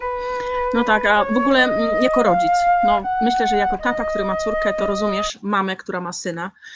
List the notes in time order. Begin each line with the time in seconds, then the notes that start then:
0.00 B4
1.16 C#5
1.55 D#5
2.24 F5
3.02 F#5
3.78 D#5